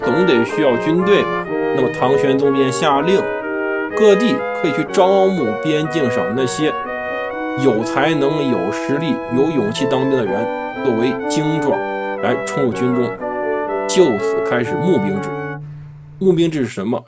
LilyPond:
<<
  \new Staff \with { instrumentName = "trumpet" } { \time 4/4 \tempo 4 = 123 ais'4 c''4 d''4 dis''4~ | dis''4 cis''4 b'4 ais'4 | dis''4 f''4 fis''2 | dis''4 cis''4 dis''4 fis''4 |
gis''1 | a''4 g''2 fis''4 | g''4 e''4 fis''8 e''8 d''4 | e''2 fis''2 | }
  \new Staff \with { instrumentName = "horn" } { \time 4/4 f'8 g'8 gis'2 g'4 | gis'4. g'8 gis'4 g'4 | b'2 ais'4 cis''4 | b'4 ais'8 cis''8 b'2~ |
b'1 | c''4 b'4 a'2 | b'2 ais'4 fis'4 | b'4 a'2. | }
  \new Staff \with { instrumentName = "trombone" } { \time 4/4 d'4 dis'4 f'4 ais4 | b4 cis'4 dis'2 | gis'2 cis'4 fis'4~ | fis'1 |
e'1~ | e'4 d'4 e'4 d'4~ | d'4 cis'8 b8 cis'4 d'4~ | d'4 cis'4 d'4 cis'4 | }
  \new Staff \with { instrumentName = "tuba" } { \time 4/4 ais4 gis8 fis8 f4 dis4 | gis4 ais4 b8 cis'8 dis'4 | gis2 fis4 ais4 | b4 fis8 ais8 b8 cis'8 dis'4 |
e'2. e4 | a4 b4 c'4 d'4 | g2 fis4 b8 a8 | g4 a4 d2 | }
>>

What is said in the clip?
总得需要军队吧。那么唐玄宗便下令，各地可以去招募边境上那些有才能、有实力、有勇气当兵的人，作为精壮。来冲入军中，就此开始募兵制。募兵制是什么？